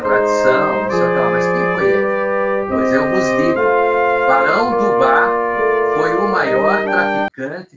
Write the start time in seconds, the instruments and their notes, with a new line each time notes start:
0.00 tuba G#3, trombone D#4, horn C5, trumpet C5
0.44 tuba G3
0.89 tuba F3, trombone G#4, trumpet D5
1.78 tuba G3, trombone G4, horn B4
2.69 tuba C4, horn C5, trumpet D#5
3.55 tuba A3, trombone F4, trumpet F5
4.66 tuba A#3, horn A#4, trumpet D5
5.56 tuba A3
6.43 tuba G3, trombone D#4, trumpet D#5
6.84 trombone D4, trumpet G5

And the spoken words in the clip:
tradição, não sei o que lá, mas quem foi ele? Pois eu vos digo: Barão do foi o maior traficante